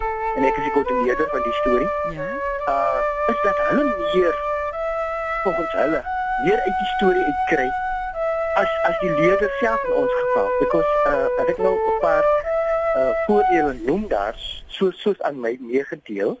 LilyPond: \new Staff \with { instrumentName = "flute" } { \time 4/4 \tempo 4 = 140 a'2 b'8 cis''8 d''4~ | d''4 cis''4 d''2~ | d''2. e''4~ | e''2 fis''2~ |
fis''2. e''4~ | e''4 d''4 cis''4 b'4~ | b'4 d''4 b'4 a'4 | d''4 e''2 fis''4 | }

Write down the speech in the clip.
en ek is die koördineerder van die storie. Ja. Uh is dat hulle meer volgens hulle meer uit die storie uitkry as as die leerders self in ons geval because uh ek nou 'n paar uh voordele noem daar so soos aan my meegedeel.